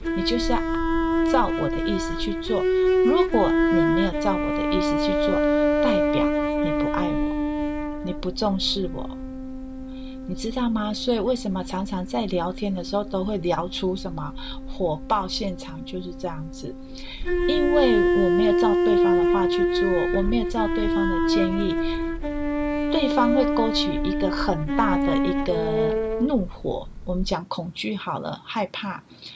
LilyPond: \new Staff \with { instrumentName = "viola" } { \time 4/4 \tempo 4 = 73 e'2. fis'4 | e'4 d'2.~ | d'2 c'2~ | c'1~ |
c'1~ | c'4 f'2.~ | f'4 e'2 d'4~ | d'2 cis'4 a4 | }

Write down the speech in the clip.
你就是要照我的意思去做。如果你没有照我的意思去做，代表你不爱我，你不重视我，你知道吗？所以为什么常常在聊天的时候都会聊出什么火爆现场？就是这样子，因为我没有照对方的话去做，我没有照对方的建议，对方会勾起一个很大的一个怒火。我们讲恐惧好了，害怕。